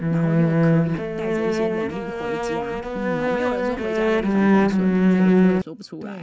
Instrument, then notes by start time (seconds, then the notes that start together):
cello
0.00 E3
0.97 A3
1.90 A#3
2.83 B3
3.78 A3
4.23 G3
4.70 F#3